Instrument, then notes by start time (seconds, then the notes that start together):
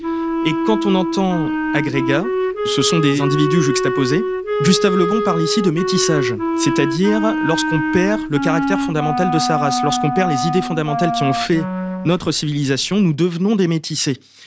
clarinet
0.00 E4
1.26 D#4
1.90 E4
2.21 F#4
2.53 G#4
3.17 F#4
4.43 G#4
5.74 F#4
6.35 E4
7.00 D#4
8.30 C#4
8.93 B3
10.83 A#3
11.48 F#3